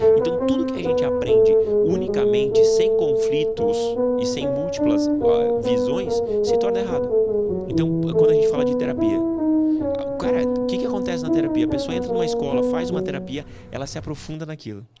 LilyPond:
\new Staff \with { instrumentName = "tuba" } { \time 4/4 \tempo 4 = 144 a8 b8 c'4 b4 a4 | gis8 fis8 gis4 a2~ | a8 ais4 b4 cis'4 d'8~ | d'8 ais4 b4 ais8 gis8 ais8~ |
ais8 b8 a8 gis8 fis8 e4 a8~ | a8 b4 e'4 dis'4 cis'8~ | cis'8 b2~ b8 e'8 dis'8 | cis'8 b8 ais4 b4 fis4 | }